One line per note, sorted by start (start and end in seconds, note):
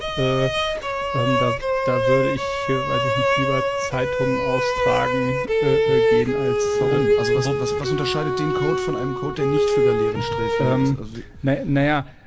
0.00 0.78 D#5
0.81 1.59 C#5
1.60 2.36 C5
2.36 3.91 C#5
3.91 5.47 B4
5.47 6.25 A4
6.26 7.82 G#4
7.83 9.37 F#4
9.37 10.15 G#4
10.15 10.93 A#4